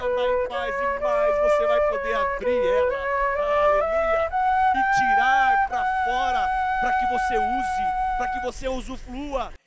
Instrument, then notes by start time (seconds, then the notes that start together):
flute
0.00 B4
0.52 C#5
1.00 D5
1.92 C#5
2.42 B4
2.89 C#5
3.35 D5
3.81 E5
4.30 F#5
4.74 G5
5.69 F#5